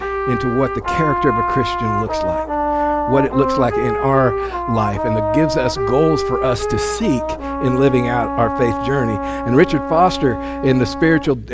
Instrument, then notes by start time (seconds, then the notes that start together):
trombone
0.00 G4
0.85 F4
2.07 D#4
2.47 D4
3.31 C4
3.70 G#4
4.11 G4
4.51 F4
4.95 D#4
5.75 G4
6.58 G#4
7.01 D#4
7.38 C#4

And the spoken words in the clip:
into what the character of a Christian looks like. What it looks like in our life and that gives us goals for us to seek in living out our faith journey. And Richard Foster, in the spiritual,